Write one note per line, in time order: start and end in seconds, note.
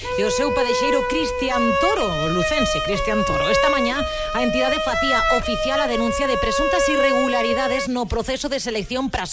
0.03 1.49 B4
1.49 1.96 C#5
1.96 2.94 D#5
2.94 3.93 C#5
3.95 4.92 D#5
4.92 5.41 E5
5.42 5.90 D#5
5.90 7.87 C#5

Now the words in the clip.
e o seu padexeiro Cristian Toro, o lucense Cristian Toro. Esta mañá a entidade facía oficial a denuncia de presuntas irregularidades no proceso de selección para as